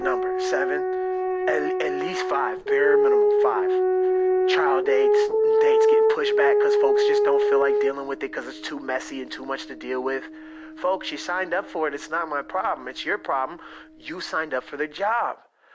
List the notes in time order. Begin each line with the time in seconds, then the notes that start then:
0.00 F#4
2.66 G#4
3.53 F#4
4.84 G#4
5.29 A4
6.19 G#4
7.95 D#4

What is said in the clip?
number. Seven, at, at least five, bare minimum five. Trial dates, dates getting pushed back because folks just don't feel like dealing with it because it's too messy and too much to deal with. Folks, you signed up for it. It's not my problem. It's your problem. You signed up for the job.